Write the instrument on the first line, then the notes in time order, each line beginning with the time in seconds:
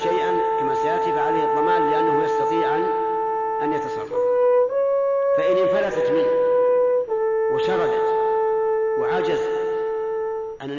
horn
0.00 A4
4.11 B4
4.68 C#5
5.91 B4
7.07 A4